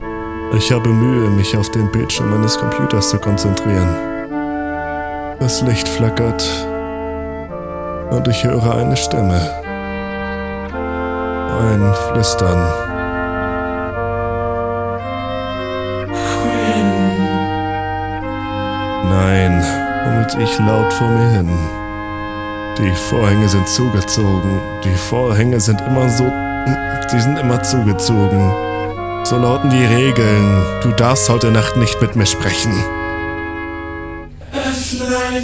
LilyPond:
<<
  \new Staff \with { instrumentName = "flute" } { \time 4/4 \tempo 4 = 56 cis''2 d''4 e''4 | fis''4 e''2 d''8 e''8 | f''4 ais'4 c''4 d''4 | dis''4 d''4 dis''4 f''4 |
g''4 gis''4 f''4 g''4 | gis''1 | f''2 fis''4 f''4 | dis''2 cis''2 | }
  \new Staff \with { instrumentName = "oboe" } { \time 4/4 a'1~ | a'1~ | a'4 g'4 f'2~ | f'2 c''4 ais'4~ |
ais'4 c''4 gis'4 ais'4 | c''1 | gis'2 ais'8 c''8 cis''4~ | cis''4 c''4 gis'2 | }
  \new Staff \with { instrumentName = "clarinet" } { \time 4/4 e'2 d'4 e'4 | d'4 cis'2 d'4~ | d'2 c'4 ais4 | c'4 ais4. fis'8 f'4 |
dis'2 cis'2 | dis'1 | cis'2~ cis'8 dis'8 f'8 cis'8 | ais'4 gis'4 e'2 | }
  \new Staff \with { instrumentName = "bassoon" } { \time 4/4 a2 b4 cis'4 | d'4 a2 f4 | d4 g4 a4 ais4 | a4 ais4 c'4 d'4 |
dis'4 c'4 cis'8 c'8 ais4 | gis1 | cis4 cis'8 c'8 ais4 gis4 | g4 gis4 cis2 | }
>>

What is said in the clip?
Ich habe Mühe, mich auf den Bildschirm meines Computers zu konzentrieren. Das Licht flackert und ich höre eine Stimme. Ein Flüstern. Quinn. Nein, murmelt ich laut vor mir hin. Die Vorhänge sind zugezogen. Die Vorhänge sind immer so. Sie sind immer zugezogen. So lauten die Regeln. Du darfst heute Nacht nicht mit mir sprechen. Ein